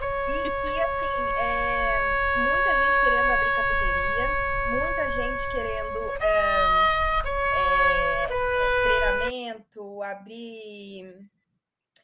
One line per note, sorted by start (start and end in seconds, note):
0.00 6.20 C#5
6.20 7.23 D#5
7.24 8.28 C#5
8.29 9.31 B4